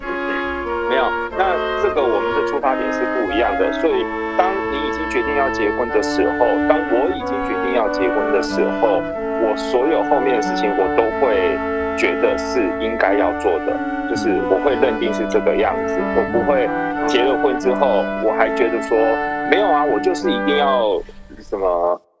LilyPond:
<<
  \new Staff \with { instrumentName = "flute" } { \time 4/4 \tempo 4 = 92 cis''2 dis''4 cis''4 | dis''4 f''8 e''8 cis''2~ | cis''4 fis''2. | d''4 e''2 fis''4~ |
fis''4 e''2. | fis''2. e''4~ | e''4 fis''2 e''4~ | e''4 fis''2 b'4 | }
  \new Staff \with { instrumentName = "oboe" } { \time 4/4 gis'4 ais'4 c''4 ais'4 | gis'2 a'2~ | a'2. cis''4 | fis'4 b'4 a'2~ |
a'1~ | a'2 b'2 | a'4. g'8 a'8 fis'8 b'4 | a'2. g'4 | }
  \new Staff \with { instrumentName = "clarinet" } { \time 4/4 f'2 fis'4 f'4 | dis'4 cis'8 dis'8 e'2~ | e'4 d'2 cis'4 | d'2 cis'4 d'4~ |
d'4 cis'2. | d'1 | cis'4 d'2. | cis'4 d'2. | }
  \new Staff \with { instrumentName = "bassoon" } { \time 4/4 cis'4 ais4 a4 ais4 | c'4 cis'4 a2 | a,4 d4 d'8 cis'8 b8 ais8 | b8 a8 g8 e8 a4 d8 e8 |
fis8 d8 a2. | d'4 cis'4 b8 a8 g4 | a8 g8 fis8 e8 d4 g4 | a4 d2 g4 | }
>>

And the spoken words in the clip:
没有，那这个我们的出发点是不一样的。所以，当你已经决定要结婚的时候，当我已经决定要结婚的时候，我所有后面的事情我都会觉得是应该要做的，就是我会认定是这个样子。我不会结了婚之后，我还觉得说没有啊，我就是一定要什么